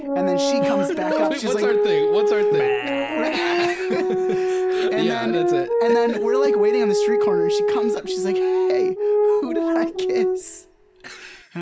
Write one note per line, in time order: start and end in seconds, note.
0.00 0.91 C#4
0.91 1.38 D#4
1.44 2.82 G#4
2.82 3.06 C#4
3.09 3.32 D#4
3.32 3.75 F4
3.75 5.17 F#4
5.20 5.67 F4
5.67 6.13 A#4
6.13 8.02 G#4
8.04 8.95 F#4
8.95 9.43 G#4
9.45 9.92 E4
9.94 10.41 F#4